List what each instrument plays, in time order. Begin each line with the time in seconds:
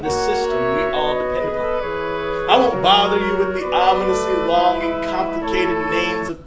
0.00 bassoon A#3, clarinet F#4, oboe C#5, flute F#5
0.49 flute E5
0.91 bassoon B3, flute D#5
1.36 clarinet G#4, oboe B4
1.60 clarinet A4
1.81 bassoon E3, clarinet G#4, flute C#5
2.70 bassoon F#3, clarinet F#4, oboe A#4
3.59 bassoon B3, oboe B4, flute D5
4.06 bassoon A3
4.51 bassoon G#3, clarinet E4, flute E5
5.40 bassoon A3, oboe A4, flute C#5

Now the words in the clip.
this system we all depend upon? I won't bother you with the ominously long and complicated names of